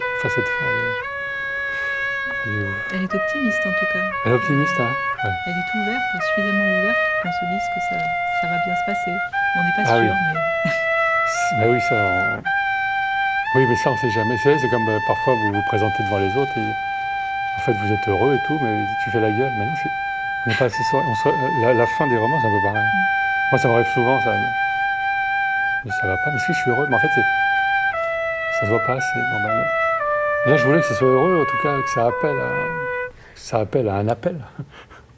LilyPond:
\new Staff \with { instrumentName = "trumpet" } { \time 4/4 \tempo 4 = 58 b'4 cis''2 dis''4 | cis''4 fis''4 dis''4 f''4~ | f''4 g''4 e''4 f''4 | g''4 a''2 g''4~ |
g''1 | a''2 g''2~ | g''4 fis''4 g''4 e''4 | fis''8 e''8 d''4 cis''4 b'4 | }